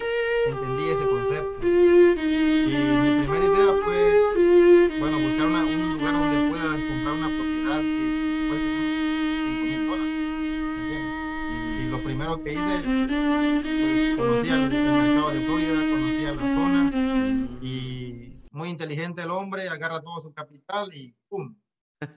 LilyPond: \new Staff \with { instrumentName = "viola" } { \time 4/4 \tempo 4 = 110 ais'4 g'2 f'4 | dis'4 d'4 g'4 gis'4 | f'4 dis'2 d'4 | dis'1~ |
dis'1~ | dis'2. d'8 c'8 | d'4 dis'4 ais8 c'8 d'4 | dis'2 cis'4 c'4 | }